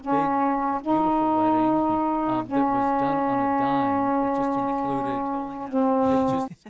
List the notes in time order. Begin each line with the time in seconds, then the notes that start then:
0.00 C#4
0.81 D#4
2.45 C#4
5.68 C4